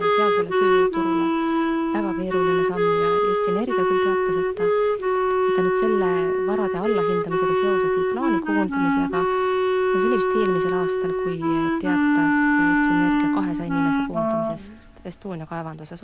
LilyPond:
\new Staff \with { instrumentName = "clarinet" } { \time 4/4 \tempo 4 = 132 gis'4 fis'4 e'2~ | e'4 fis'4 gis'2 | fis'2 gis'4 fis'4~ | fis'2. gis'4 |
fis'2 e'8 dis'8 cis'4 | fis'1~ | fis'4 e'4 d'2~ | d'2 cis'4 a4 | }